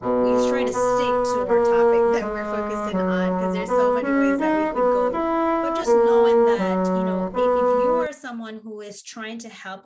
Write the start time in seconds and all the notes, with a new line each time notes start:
0.02 B2
0.72 B3
1.48 A#3
2.20 G#3
2.92 F#3
3.67 B3
4.01 C#4
4.38 D#4
4.74 B3
5.12 E4
5.85 A#3
6.57 F#3
7.33 B3